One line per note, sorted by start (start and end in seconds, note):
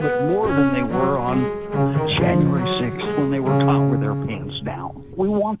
0.00 0.43 B3
0.47 0.90 C#4
0.90 1.31 F#3
1.31 1.74 G#3
1.74 1.95 C#3
1.95 2.17 D#3
2.19 2.57 F3
2.57 3.01 F#3
3.04 3.47 G#3
3.47 4.33 C#3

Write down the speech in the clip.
bit more than they were on January 6th when they were caught with their pants down. We want